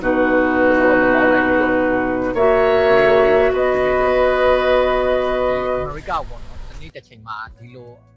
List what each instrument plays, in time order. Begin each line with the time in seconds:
0.00 bassoon B2, clarinet D#4, oboe F#4, flute B4
2.34 bassoon A#3, clarinet F#4, oboe C#5, flute E5
3.52 bassoon B3, oboe B4, flute D#5